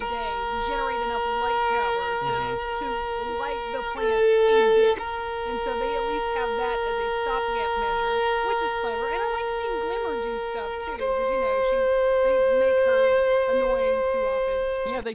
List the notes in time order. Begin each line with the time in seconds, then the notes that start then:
0.00 A#4
3.96 A4
4.98 A#4
10.99 C5